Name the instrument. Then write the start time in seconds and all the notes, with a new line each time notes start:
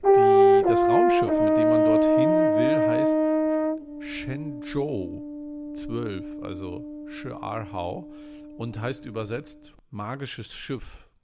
horn
0.03 G4
0.64 F4
1.27 D#4
3.79 D4